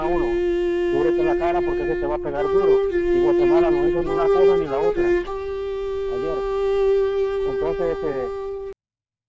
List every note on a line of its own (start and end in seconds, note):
0.01 2.34 F4
2.36 2.90 G4
2.90 4.05 F4
4.05 4.64 G4
4.66 4.95 G#4
4.95 5.24 F4
5.26 8.73 G4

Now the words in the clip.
a uno? Cúbrete la cara porque se te va a pegar duro. Y Guatemala no hizo ni una cosa ni la otra ayer. Entonces, este,